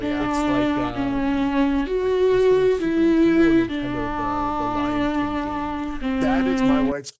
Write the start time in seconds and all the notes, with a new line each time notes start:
0.01 D4
0.94 C#4
1.86 F#4
2.79 E4
3.68 D4
6.01 C4